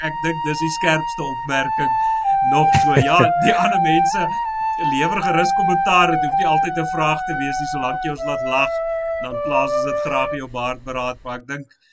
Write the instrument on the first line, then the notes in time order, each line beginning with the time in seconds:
flute
0.00 A#5
1.50 A5
2.23 G5
2.99 F5
3.72 G5
4.09 A5
4.28 A#5
4.45 A5
5.20 G5
5.93 F#5
6.30 G5
6.66 F#5
8.17 E5
9.29 D5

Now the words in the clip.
Ek dink dis die skerpste opmerking nog so. Ja, die ander mense lewer gerus kommentaar. Dit hoef nie altyd 'n vraag te wees nie, solank jy ons laat lag, dan plaas ons dit graag in jou baard beraad, maar ek dink